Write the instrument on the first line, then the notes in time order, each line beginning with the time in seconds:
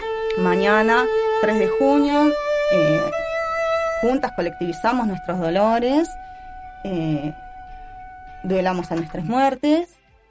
violin
0.00 A4
2.09 D5
3.11 E5
4.14 F#5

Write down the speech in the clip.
mañana, 3 de junio, eh, juntas colectivizamos nuestros dolores, eh, duelamos a nuestras muertes,